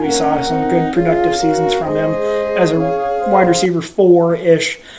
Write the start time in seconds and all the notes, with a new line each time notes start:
0.00 A#3 C#4 A#4 F#5
0.49 C4 D#4
0.91 C#4 F4 G#4 F5
1.38 F#4 A#4
1.83 G#3 G#4 C5 D#5
2.73 C#4 C#5 F5
3.20 C5